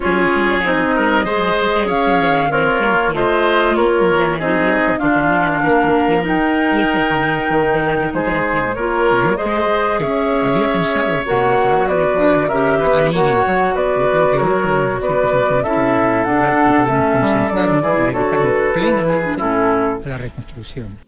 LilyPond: <<
  \new Staff \with { instrumentName = "flute" } { \time 4/4 \tempo 4 = 96 cis''4 dis''2 f''4 | cis''4 dis''4 cis''4 dis''4 | f''2 g''2~ | g''4 c''4 cis''4 dis''4 |
e''2 fis''4 d''4 | e''4 fis''4 d''4 cis''4 | d''4 e''4 fis''4 e''4 | d''4 cis''8 b'4. a'4 | }
  \new Staff \with { instrumentName = "oboe" } { \time 4/4 gis'4. ais'8 c''4 cis''4 | f'4 c''4 ais'4 gis'4 | f'4 ais'2.~ | ais'4 gis'4 ais'4 c''4 |
cis''2. b'4 | ais'8 b'8 cis''4 b'4 ais'4 | b'4 a'2.~ | a'8 gis'8 a'4. gis'8 e'4 | }
  \new Staff \with { instrumentName = "clarinet" } { \time 4/4 f'4 dis'4 gis'2 | ais'4 f'2 dis'4 | d'2 dis'2~ | dis'2 f'4 gis'4~ |
gis'2 fis'2 | g'4 fis'2.~ | fis'4 e'4 d'4 cis'4 | d'8 e'8 fis'4 e'8. d'16 cis'4 | }
  \new Staff \with { instrumentName = "bassoon" } { \time 4/4 cis'4 c'4 gis4 cis'4 | c'8 ais8 a4 ais4 c'4 | d'4 ais4 dis'2 | dis4 gis4 ais4 gis4 |
cis'2 ais4 b8 d'8 | cis'8 b8 ais8 fis8 b4 fis4 | b4 cis'4 d'4 a8 g8 | fis8 e8 d4 e4 a,4 | }
>>